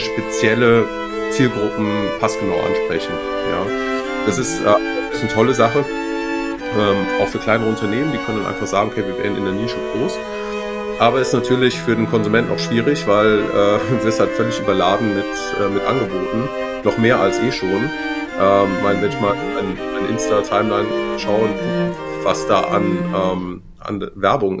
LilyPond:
<<
  \new Staff \with { instrumentName = "violin" } { \time 4/4 \tempo 4 = 82 c''4 e''4. d''8 c''4 | d''4 e''8 f''8 g''4 fis''8 g''8 | a''4 g''4 fis''2 | dis''1 |
e''1 | g''4. f''8 dis''4 f''4 | g''4 f''2 dis''4 | d''4 dis''8 d''8 c''2 | }
  \new Staff \with { instrumentName = "violin" } { \time 4/4 a'4 b'8 a'8 b'4 a'4 | g'2 a'2~ | a'4 b'4 cis''2 | b'1~ |
b'2 c''2~ | c''4 d''4 c''4 ais'4~ | ais'4 c''4 ais'8 gis'8 g'8 a'8 | ais'2.~ ais'8 a'8 | }
  \new Staff \with { instrumentName = "viola" } { \time 4/4 e'1 | d'4 c'8 d'8 e'4 d'4 | e'4 d'4 cis'2 | fis'2 gis'4 a'8 fis'8 |
gis'2 e'2 | g'2. f'4 | dis'8 d'8 c'4 d'4 dis'4 | f'4 dis'8 f'8 g'4 f'8 dis'8 | }
  \new Staff \with { instrumentName = "cello" } { \time 4/4 a4 gis2 a4 | b4 c'4 cis'4 d'4 | cis'4 b4 ais2 | b4 a4 gis4 b4 |
e2 a8 b8 c'8 d'8 | dis'4 b4 c'4 d'4 | dis'4 f'4 ais4 c'4 | ais8 gis8 g8 f8 dis4 f4 | }
>>